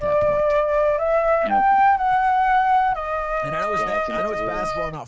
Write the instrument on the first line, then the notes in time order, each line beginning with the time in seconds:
flute
0.00 D5
0.98 E5
1.49 G5
1.97 F#5
2.94 D#5